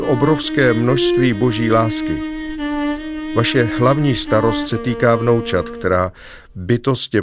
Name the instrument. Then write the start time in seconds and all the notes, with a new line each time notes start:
viola
0.00 D4
0.44 D#4
0.87 F4
1.31 D#4
2.58 D4
2.97 D#4
4.26 D4
4.69 A#3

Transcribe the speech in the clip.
obrovské množství boží lásky. Vaše hlavní starost se týká vnoučat, která bytostě